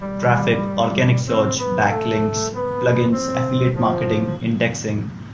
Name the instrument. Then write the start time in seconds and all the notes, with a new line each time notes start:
bassoon
0.00 G3
1.27 C4
1.57 B3
1.89 A3
2.53 B3
3.10 C4
3.74 F3